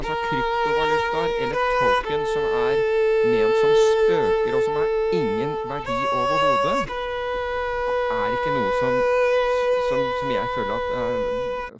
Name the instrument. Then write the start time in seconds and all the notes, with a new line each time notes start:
violin
0.02 A#4
1.52 B4
2.04 A4
5.85 C#5
6.88 B4